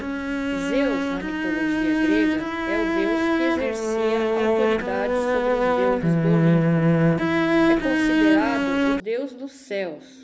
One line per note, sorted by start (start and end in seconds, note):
0.00 1.20 C#4
1.20 2.39 D#4
2.39 3.59 E4
3.59 4.79 A3
4.81 6.01 B3
6.02 7.18 E3
7.18 7.78 E4
7.80 8.39 D#4
8.39 8.99 C#4